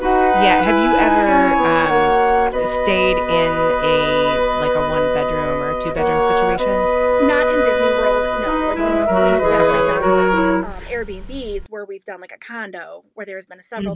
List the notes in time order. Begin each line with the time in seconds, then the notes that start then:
0.00 D#4 F#4 B4 F#5
0.32 D#4
0.63 E4 G#5
0.95 D#4
1.24 C#4 C#5
1.56 B3
1.88 A#3 F#4 F#5
2.51 B3 B4 D#5
5.95 A#3 C#5 F#5
6.56 B3 B4 D#5
8.45 D#4
8.73 G#3 E4 E5
9.06 F#3 F#4 A#4
9.37 E3 G#4 B4 D#5
9.68 C#5
10.00 F#3 F#4 A#4
10.32 E4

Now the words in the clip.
Yeah. Have you ever um, stayed in a like a one bedroom or a two bedroom situation? Not in Disney World, no. Like we've we have definitely okay. done like um, Airbnbs where we've done like a condo where there's been a several